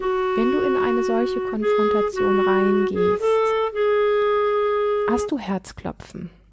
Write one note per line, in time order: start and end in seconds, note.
0.00 1.58 F#4
1.59 2.12 G#4
2.12 2.92 F#4
2.92 3.18 G#4
3.19 3.72 A4
3.72 5.29 G#4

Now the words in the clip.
wenn du in eine solche Konfrontation reingehst, hast du Herzklopfen?